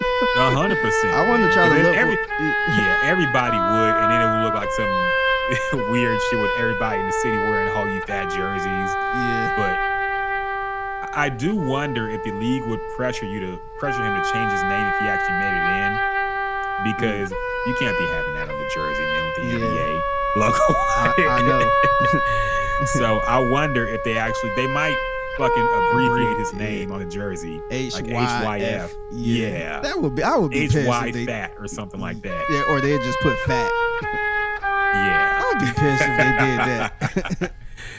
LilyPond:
\new Staff \with { instrumentName = "oboe" } { \time 4/4 \tempo 4 = 52 b'8 a'4. gis'4 e'4 | c''4 b'4 a'4 g'4~ | g'2 a'2 | g'2. b'4 |
c''4 cis''2.~ | cis''4 c''4 ais'4 gis'4~ | gis'1 | cis''8 c''8 ais'8 gis'8 g'4 gis'4 | }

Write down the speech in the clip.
A hundred percent. I want to try to look. every- for, yeah, everybody would, and then it would look like some weird shit with everybody in the city wearing Ho, you fat jerseys. yeah, But I- do wonder if the league would pressure you to pressure him to change his name if he actually made it in, because you can't be having that on the jersey, man, with the Yeah. NBA logo. I- I know. so I wonder if they actually they might fucking abbreviate his yeah. name on a jersey, H like Y F. HYF. Yeah. Yeah, that would be. I would be H pissed if they. fat or something like that. Yeah, or they'd just put fat. Yeah. I would be pissed if they did that.